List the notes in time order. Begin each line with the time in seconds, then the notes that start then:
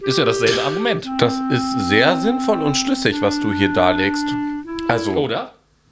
0.00 G4
1.02 C4
3.08 D4
4.64 E4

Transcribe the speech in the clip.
Ist ja dasselbe Argument. Das ist sehr sinnvoll und schlüssig, was du hier darlegst. Also, Oder?